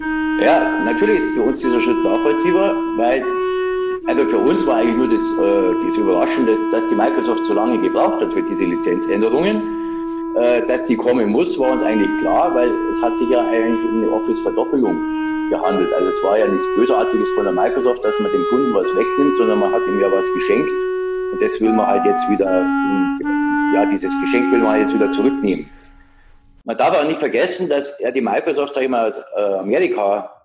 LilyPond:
\new Staff \with { instrumentName = "clarinet" } { \time 4/4 \tempo 4 = 75 dis'2 e'2 | fis'4 e'2.~ | e'1~ | e'2~ e'8 dis'4 e'8~ |
e'2~ e'8 dis'4 gis'8~ | gis'8 fis'2 gis'4 fis'8~ | fis'2. b4 | cis'4 d'4 cis'2 | }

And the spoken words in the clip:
Ja, natürlich ist für uns dieser Schritt nachvollziehbar, weil also für uns war eigentlich nur das, äh, das Überraschende, dass, dass die Microsoft so lange gebraucht hat für diese Lizenzänderungen. Äh, dass die kommen muss, war uns eigentlich klar, weil es hat sich ja eigentlich um eine Office-Verdoppelung gehandelt. Also es war ja nichts Bösartiges von der Microsoft, dass man dem Kunden was wegnimmt, sondern man hat ihm ja was geschenkt. Und das will man halt jetzt wieder, ähm, ja, dieses Geschenk will man halt jetzt wieder zurücknehmen. Man darf auch nicht vergessen, dass ja die Microsoft, sag ich mal, aus äh, Amerika